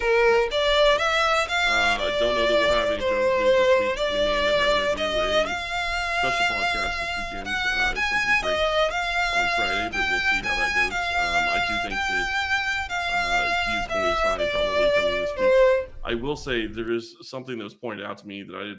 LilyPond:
\new Staff \with { instrumentName = "violin" } { \time 4/4 \tempo 4 = 121 ais'4 d''4 e''4 f''4 | d''2 c''2 | d''2 dis''4 f''4~ | f''2. fis''4 |
gis''4 dis''4 f''2 | g''4 gis''4 f''2 | g''2 f''2 | e''4 d''2 c''4 | }